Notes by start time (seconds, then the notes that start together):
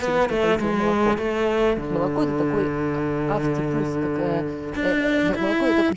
0.00 B3
0.29 A3
0.59 G#3
1.17 A3
1.77 D3
4.74 D4
5.34 E4